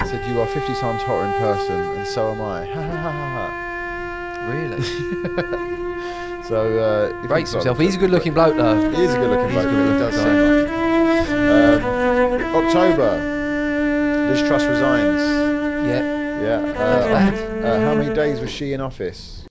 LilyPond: \new Staff \with { instrumentName = "cello" } { \time 4/4 \tempo 4 = 104 g'1~ | g'4 f'2.~ | f'1~ | f'2~ f'8 dis'4 b8~ |
b8 cis'4 d'4 e'4 d'8~ | d'8 b4 e'4 d'4.~ | d'1~ | d'4 b8 a16 g16 a2 | }